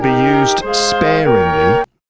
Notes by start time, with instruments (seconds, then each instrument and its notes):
0.00 bassoon D#4, clarinet G4, oboe A#4, flute G5
0.60 bassoon G#3, clarinet G#4, oboe C5
0.66 flute F5
1.21 bassoon A#3, clarinet A#4, oboe C#5, flute G5